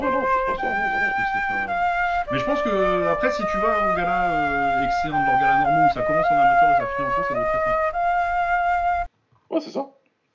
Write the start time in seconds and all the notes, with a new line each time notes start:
0.01 C5
0.57 G5
1.67 F5
2.26 D5
3.39 D#5
3.95 F5
5.11 G5
5.64 F5
5.95 D#5
6.23 F5
6.79 C#5
7.34 D#5
7.92 F5